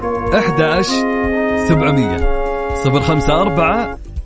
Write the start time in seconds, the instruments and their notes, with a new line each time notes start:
0.00 tuba A#3, trombone F4, horn A#4, trumpet C#5
0.44 trombone F#4
0.86 tuba C4, trombone F4, horn G#4, trumpet D#5
1.34 trombone D#4
1.76 trumpet F5
2.01 trumpet F#5
2.19 tuba C#4, trombone C#4, trumpet F5